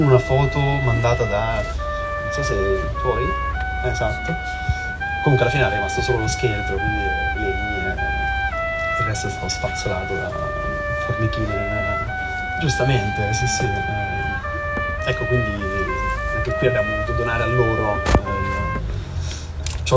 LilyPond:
\new Staff \with { instrumentName = "trumpet" } { \time 4/4 \tempo 4 = 102 e''2. d''4~ | d''4 cis''4 fis''2~ | fis''8 g''2 fis''4 g''8~ | g''8 fis''4 g''4 e''4 fis''8~ |
fis''4. d''2 e''8~ | e''8 fis''4 g''2~ g''8~ | g''8 d''4 dis''4 d''8 c''8 d''8 | dis''4 d''2 c''4 | }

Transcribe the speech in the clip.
una foto mandata da, non so se tuoi, esatto, comunque alla fine è rimasto solo lo scheletro, quindi legni e il resto è stato spazzolato da formichine, giustamente, sì sì. eh. Ecco, quindi anche qui abbiamo voluto donare a loro eh, ciò